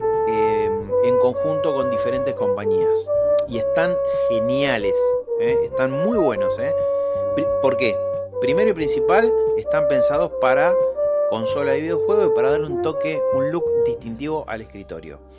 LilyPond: \new Staff \with { instrumentName = "horn" } { \time 4/4 \tempo 4 = 137 a'2 b'4 cis''4~ | cis''4. b'8 a'4 d''4 | cis''2. b'4 | ais'4 c''8 cis''8 dis''8 c''8 cis''4~ |
cis''2. b'4 | a'2 d''4. c''8~ | c''4 d''4 c''8 ais'8 a'4~ | a'4 f'8 cis''8 c''4 ais'4 | }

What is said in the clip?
eh, en conjunto con diferentes compañías. Y están geniales. ¿eh? están muy buenos. ¿eh? ¿Por qué? Primero y principal, están pensados para consola de videojuego y para darle un toque, un look distintivo al escritorio,